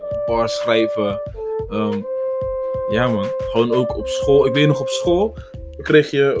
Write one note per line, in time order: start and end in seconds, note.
0.00 1.33 D5
1.34 1.68 A4
1.68 2.00 A#4
2.00 3.67 C5
3.67 3.99 D5
3.99 5.32 C5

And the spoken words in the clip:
bars schrijven. Ehm, ja, man. Gewoon ook op school. Ik weet nog op school kreeg je